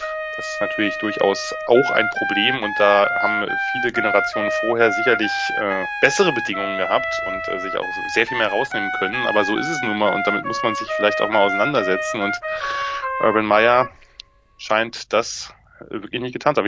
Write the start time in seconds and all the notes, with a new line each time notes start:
0.00 D#5
1.73 F5
2.14 G5
2.61 G#5
3.02 F5
3.47 G5
3.93 F5
4.32 D#5
4.78 F5
5.21 G5
5.68 G#5
6.52 E5
7.80 G#5
8.26 A5
8.47 G#5
8.70 F#5
9.12 G#5
9.55 F#5
10.04 F5
10.43 C#5
10.87 D#5
11.31 F5
11.74 D#5
12.19 F5
12.42 D#5
12.60 C#5
13.01 C5
13.49 C#5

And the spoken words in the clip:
Das ist natürlich durchaus auch ein Problem und da haben viele Generationen vorher sicherlich äh, bessere Bedingungen gehabt und äh, sich auch sehr viel mehr rausnehmen können. Aber so ist es nun mal und damit muss man sich vielleicht auch mal auseinandersetzen. Und Urban Meyer scheint das äh, wirklich nicht getan zu haben.